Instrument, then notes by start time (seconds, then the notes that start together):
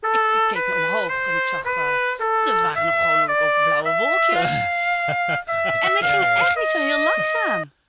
trumpet
0.02 A4
0.55 B4
1.09 C5
1.64 B4
2.19 A4
2.74 E5
3.27 D5
3.84 E5
4.35 F5
5.47 E5
6.01 F5
6.56 D#5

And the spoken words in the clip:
Ik, ik keek omhoog en ik zag... eh er waren nog gewoon ook, ook blauwe wolkjes. en ik ging echt niet zo heel langzaam.